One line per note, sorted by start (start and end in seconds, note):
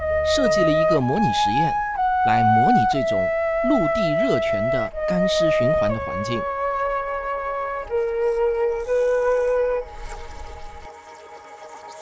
0.00 0.98 D#5
1.00 1.95 G#5
1.95 2.93 F#5
2.93 4.90 E5
4.92 5.89 D#5
5.89 7.86 C#5
7.89 8.86 A#4
8.86 9.85 B4